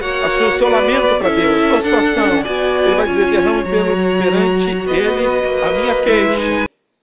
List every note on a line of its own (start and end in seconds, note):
0.00 0.59 A#3
0.00 1.21 F#4
0.00 0.60 C#5
0.00 0.61 F#5
0.59 1.20 B3
0.59 1.20 B4
0.59 1.22 D5
1.22 1.84 C#4
1.22 1.82 E4
1.22 2.43 A4
1.22 1.82 E5
1.83 2.13 D4
1.83 2.45 D4
1.83 2.44 F#5
2.13 2.43 C#4
2.43 3.06 B3
2.43 3.04 F#4
2.43 3.03 D5
2.43 3.64 G#5
3.04 3.65 C#4
3.04 3.64 F4
3.04 4.87 C#5
3.64 4.85 F#3
3.64 6.05 F#4
3.64 4.85 A#5
4.85 5.43 B3
4.85 6.66 B4
4.85 6.07 D#5
5.43 6.04 A#3
6.05 6.66 G#3
6.05 6.36 E4
6.05 6.37 E5
6.36 6.66 D#4
6.36 6.66 G#5